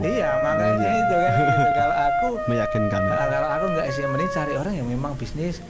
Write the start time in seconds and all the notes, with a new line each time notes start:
0.00 D#5
0.77 F5
2.33 D#5
3.85 C#5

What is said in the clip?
Iya, makanya Iya. itu kan gitu. Kalau aku meyakinkan. uh, kalau aku nggak sih mending cari orang yang memang bisnis.